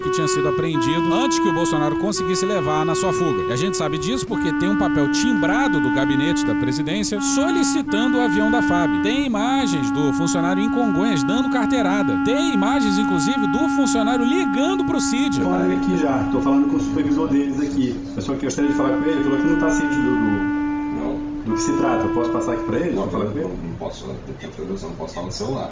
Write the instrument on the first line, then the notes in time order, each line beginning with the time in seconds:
clarinet
0.00 F#4
0.70 E4
2.12 F#4
4.29 D4
7.12 C#4
7.84 D4
9.28 C#4
18.58 D4
21.45 E4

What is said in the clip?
que tinha sido apreendido antes que o Bolsonaro conseguisse levar na sua fuga. E a gente sabe disso porque tem um papel timbrado do gabinete da presidência solicitando o avião da FAB. Tem imagens do funcionário em Congonhas dando carteirada. Tem imagens, inclusive, do funcionário ligando pro Cid. Ele aqui já, tô falando com o supervisor deles aqui. A pessoa que gostaria de falar com ele falou que não tá ciente do, do, do que se trata. Eu posso passar aqui pra ele? Não, falar ele? Não posso, eu não posso falar no celular.